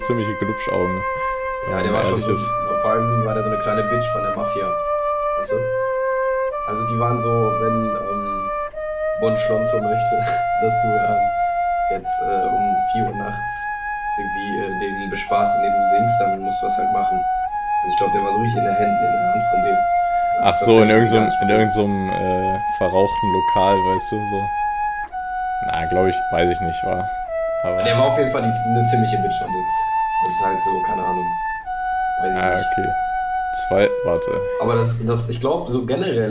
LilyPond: \new Staff \with { instrumentName = "flute" } { \time 4/4 \tempo 4 = 55 c''2 d''4 dis''4 | d''4 c''4 d''2 | dis''4 f''2 fis''4 | gis''2 f''4 fis''4 |
gis''4 f''2 fis''4 | gis''4 ais''4 gis''4 fis''4~ | fis''4 e''4 fis''4 a''4~ | a''4 fis''2 b'4 | }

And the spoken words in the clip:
ziemliche Glubschaugen. Ja, der war schon so, vor allem war der so eine kleine Bitch von der Mafia. Weißt du? Also die waren so, wenn ähm, Bon Schlonzo möchte, dass du ähm, jetzt äh, um 4 Uhr nachts irgendwie äh, den bespaßt, indem du singst, dann musst du das halt machen. Also ich glaube, der war so richtig in der Hand, in der Hand von denen. Das, Ach so, in irgendeinem, in irgendeinem äh, verrauchten Lokal, weißt du, so. Na, glaube ich, weiß ich nicht, war. Aber... Der war auf jeden Fall die, eine ziemliche Bitch von denen. Das ist halt so, keine Ahnung. Weiß ich ah, nicht. okay. Zwei, warte. Aber das, das, ich glaube, so generell